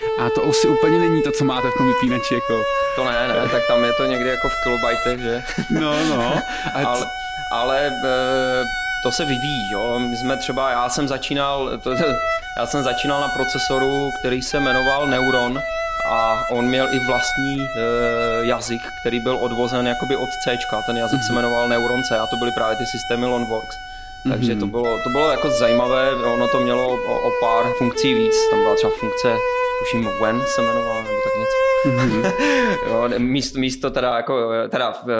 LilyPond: \new Staff \with { instrumentName = "violin" } { \time 4/4 \tempo 4 = 58 a'4. b'8 cis''4 d''4 | e''4 fis''2.~ | fis''2.~ fis''8 e''8 | fis''2 g''8 fis''8 e''4 |
fis''4 e''4 fis''2~ | fis''1 | e''8 d''8 cis''4 b'4 a'4 | b'4 cis''4 c''4 b'4 | }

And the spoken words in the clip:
a to asi úplně není to, co máte v tom vypínači. Jako. To ne, ne, tak tam je to někdy jako v kilobajtech, že? No, no. ale, ale to se vyvíjí. Jo. My jsme třeba, já jsem začínal, to, já jsem začínal na procesoru, který se jmenoval Neuron a on měl i vlastní e, jazyk, který byl odvozen jakoby od C. Ten jazyk mm-hmm. se mhm. jmenoval Neuron C a to byly právě ty systémy Lonworks. Takže mm-hmm. to bylo, to bylo jako zajímavé, ono to mělo o, o pár funkcí víc, tam byla třeba funkce tuším When se jmenovala, nebo tak něco. Mm-hmm. jo, místo, místo teda, jako, teda